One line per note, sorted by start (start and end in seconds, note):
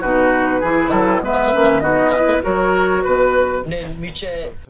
0.00 0.62 B2
0.00 0.62 D#4
0.00 0.60 F#4
0.00 1.23 B4
0.60 0.91 E3
0.60 1.22 E4
0.60 0.90 G#4
0.90 1.21 F#3
0.90 1.20 A4
1.21 1.52 G#3
1.21 1.52 B3
1.21 1.82 B4
1.21 1.79 E5
1.52 1.82 A#3
1.52 1.82 C#4
1.79 2.42 B3
1.79 2.12 D#4
1.79 2.12 F#4
1.79 2.40 D#5
2.12 2.42 E4
2.12 2.42 B4
2.42 3.04 F#3
2.42 3.63 F#4
2.42 3.03 A#4
2.42 3.02 C#5
3.02 3.65 B2
3.02 3.62 B4
3.02 3.64 B4